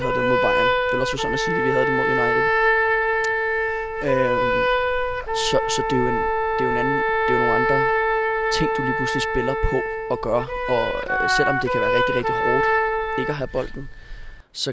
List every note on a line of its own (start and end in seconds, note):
0.00 1.17 B4
1.17 4.06 A4
4.06 5.22 B4
5.26 10.47 A4
10.47 11.05 B4
11.07 11.65 F#4
11.65 12.23 B4
12.23 13.39 A4